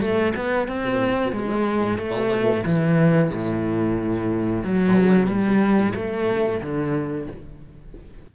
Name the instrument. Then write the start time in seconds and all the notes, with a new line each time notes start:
cello
0.00 A3
0.35 B3
0.67 C4
1.32 G#3
1.98 A3
2.65 E3
3.32 A2
4.63 F#3
5.27 G3
5.95 A3
6.61 D3